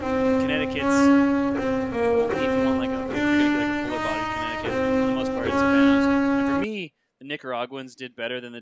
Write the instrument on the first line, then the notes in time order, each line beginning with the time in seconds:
double bass
0.00 C4
0.78 C#4
1.57 C4
1.92 A#3
2.33 C4
3.13 D4
3.87 D#4
4.68 C4
5.47 C#4